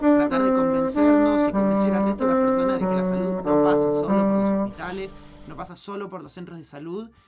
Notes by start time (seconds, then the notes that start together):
0.00 D4
0.30 C4
0.94 D4
1.52 G3
2.18 C4
2.79 F#3
3.43 D3
4.06 G3